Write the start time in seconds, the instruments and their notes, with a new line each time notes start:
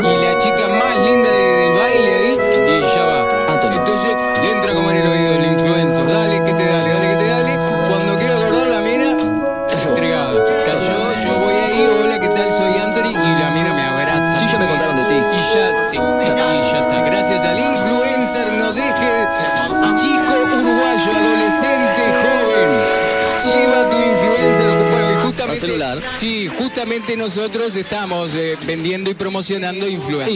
0.00 tuba A#3, trombone F#4, horn C#5, trumpet F#5
0.72 trumpet E5
0.93 tuba B3, horn B4, trumpet D#5
1.88 tuba A#3, trombone G#4
2.36 tuba G#3, trumpet E5
2.78 tuba A#3, trombone F#4, horn C#5, trumpet F#5
3.73 tuba B3, horn B4, trumpet D#5
4.67 tuba E3, trombone E4, trumpet G#5
8.48 tuba E4
8.91 tuba D#4
9.38 tuba C#4, horn C#5
9.87 tuba B3
10.30 tuba A3, trumpet F#5
10.78 tuba F#3
11.23 tuba B3, trombone D#4, horn B4
11.74 tuba A3, trombone C#4
12.19 tuba G#3, trombone D#4
12.67 tuba F#3
13.13 tuba E3, trombone E4, trumpet G#5
13.60 tuba F#3
14.08 tuba E3
14.56 tuba F#3
15.00 tuba G#3
15.47 tuba A3
15.94 tuba B3, trombone D#4, trumpet F#5
18.75 tuba C#4, trombone E4, trumpet G#5
19.68 tuba D#4, trombone F#4, trumpet F#5
20.61 trombone E4, tuba E4, trumpet G#5
21.11 tuba D#4
21.57 tuba C#4, horn C#5
22.05 tuba B3
22.51 tuba A3, trumpet F#5
23.43 tuba B3, trombone D#4, horn B4
23.89 trumpet E5
24.37 tuba E3, trombone G#4